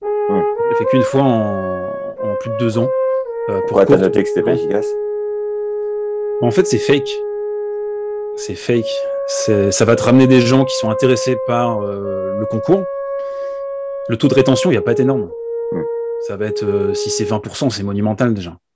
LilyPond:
\new Staff \with { instrumentName = "horn" } { \time 4/4 \tempo 4 = 110 gis'4 ais'8 c''8 cis''2 | c''8 cis''8 c''4 ais'4 gis'4~ | gis'1~ | gis'1 |
cis''2 c''2~ | c''2 cis''2~ | cis''2 c''4 gis'4 | ais'2 gis'2 | }